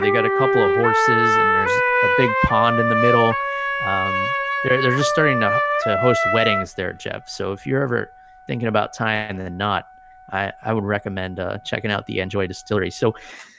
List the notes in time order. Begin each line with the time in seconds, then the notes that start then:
0.00 G4
0.83 A4
1.65 B4
2.27 C5
2.48 D5
3.31 C#5
4.99 D5
5.81 E5
6.65 F#5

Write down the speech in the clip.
They got a couple of horses and there's a big pond in the middle. Um, they're they're just starting to to host weddings there, Jeff. So if you're ever thinking about time than not, I, I would recommend uh, checking out the Enjoy Distillery. So